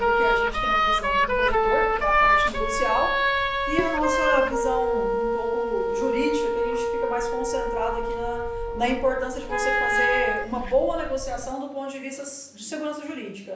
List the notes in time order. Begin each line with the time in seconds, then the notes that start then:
0.00 A#4
0.53 D#5
1.02 C#5
1.28 B4
1.51 A4
2.00 D5
2.53 C#5
4.01 C5
4.51 A#4
9.49 G#4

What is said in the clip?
Porque a gente tem uma visão de um corretor, que é a parte negocial, e a nossa visão um pouco jurídica, que a gente fica mais concentrado aqui na, na importância de você fazer uma boa negociação do ponto de vista de segurança jurídica,